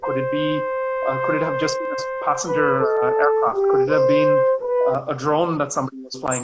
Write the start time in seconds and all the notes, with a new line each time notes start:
0.02 C5
2.46 B4
2.79 A4
3.53 G4
3.88 C5
4.60 B4